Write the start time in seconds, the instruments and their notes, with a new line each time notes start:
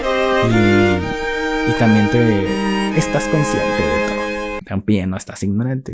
0.00 cello C4, viola G4, violin C5 D#5
0.50 cello D4, viola F4, violin A#4 F5
0.98 cello D#4, viola D#4, violin G5
2.44 cello G3, violin A#5
2.91 cello G#3, violin C5 G#5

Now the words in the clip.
Y, y también te estás consciente de todo. También no estás ignorante.